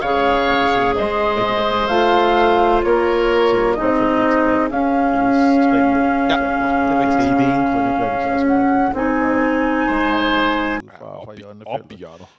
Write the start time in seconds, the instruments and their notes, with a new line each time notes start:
0.00 bassoon C#3, clarinet G#4, oboe C#5, flute F5
0.95 bassoon G#3, oboe C5, flute D#5
1.87 bassoon A3, clarinet F4, flute F5
2.83 bassoon A#3, oboe A#4, flute C#5
3.74 bassoon C4, clarinet D#4, oboe G#4, flute D#5
4.70 bassoon C#4, clarinet C#4, flute F5
6.59 bassoon C#3
7.97 bassoon C#4
8.46 flute F#5
8.93 bassoon C4, clarinet D#4, flute G#5
9.86 bassoon G#3, oboe C5